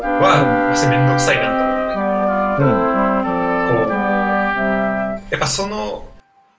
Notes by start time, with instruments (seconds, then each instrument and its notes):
0.00 bassoon B3, clarinet D4, oboe G4, flute F5
1.30 bassoon C4, clarinet C4, flute D#5
1.93 bassoon G3, clarinet B3, flute D5
2.27 oboe F4
2.58 bassoon A3, clarinet C4, oboe E4, flute C5
2.93 bassoon G3
3.23 bassoon F3, oboe A4, flute D5
3.88 bassoon G3, clarinet B3, oboe G4
4.52 bassoon C3, clarinet G3, flute E5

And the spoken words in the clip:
は、うんまあそれめんどくさいなと思うんだけど、うん。こう、やっぱその、